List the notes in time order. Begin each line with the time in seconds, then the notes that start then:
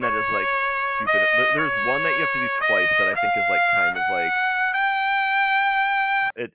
0.01 C#5
1.06 D#5
1.57 C#5
2.61 D#5
3.15 F5
3.94 F#5
4.73 G5